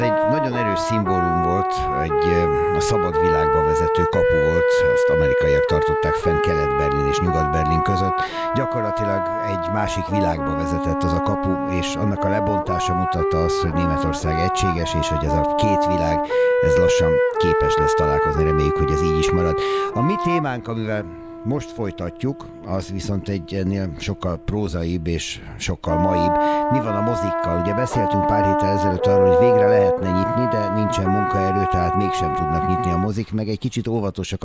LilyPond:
\new Staff \with { instrumentName = "trombone" } { \time 4/4 \tempo 4 = 58 dis'8 e'8 fis'4 gis'4 a'4 | b'4. a'8 gis'4 fis'4 | e'4.~ e'16 d'16 cis'4.~ cis'16 d'16~ | d'16 fis'8 g'8 cis'8 fis'8 e'8 d'4 b'16~ |
b'8. a'4 g'4. f'8 e'16~ | e'1~ | e'4 d'4 e'4 d'4 | b4 e'4 fis'2 | }